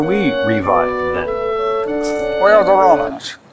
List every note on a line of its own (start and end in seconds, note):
0.00 0.62 A#3
0.00 0.64 C#4
0.00 0.62 C#5
0.00 0.62 F#5
0.62 1.24 B3
0.62 1.26 F#4
0.62 1.55 B4
0.62 1.24 D5
1.24 1.85 A3
1.24 2.49 A4
1.24 1.86 E5
1.56 1.85 C#5
1.85 2.16 D4
1.85 2.78 D5
1.85 3.10 F#5
2.18 2.46 C#4
2.46 2.77 B3
2.46 3.10 D4
2.78 3.09 A3
2.78 3.10 C#5